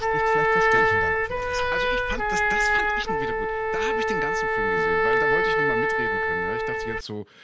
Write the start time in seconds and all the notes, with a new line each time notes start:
0.00 A4
1.30 B4
2.18 G#4
3.06 A4